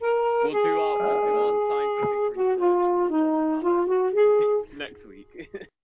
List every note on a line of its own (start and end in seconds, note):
0.00 0.50 A#4
0.50 2.32 G#4
2.33 2.57 F#4
2.57 3.09 F4
3.09 3.61 D#4
3.61 3.87 F4
3.87 4.13 F#4
4.13 4.65 G#4